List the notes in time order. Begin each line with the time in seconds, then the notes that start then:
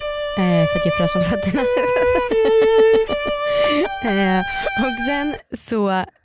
0.00 D5
1.56 B4
2.29 A4
3.07 D5
3.83 G5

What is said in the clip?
eh, för att jag frös om fötterna. eh, och sen så